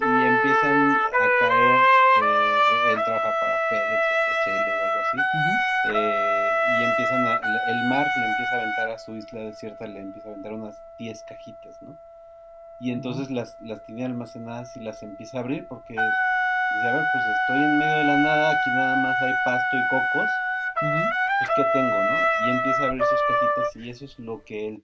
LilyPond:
\new Staff \with { instrumentName = "trumpet" } { \time 4/4 \tempo 4 = 81 a'4. b'8 c''4 d''4 | e''2. fis''4 | e''2 fis''2 | e''1~ |
e''1~ | e''4. fis''2~ fis''8~ | fis''1 | e''8 fis''16 g''16 e''2 d''4 | }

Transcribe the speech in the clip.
y empiezan a caer, eh, él trabaja para FedEx o DHL o algo así, eh, y empiezan a, el mar le empieza a aventar a su isla desierta, le empieza a aventar unas 10 cajitas, ¿no? Y entonces las, las tiene almacenadas y las empieza a abrir porque dice, a ver, pues estoy en medio de la nada, aquí nada más hay pasto y cocos pues, ¿qué tengo, no? Y empieza a abrir sus cajitas y eso es lo que él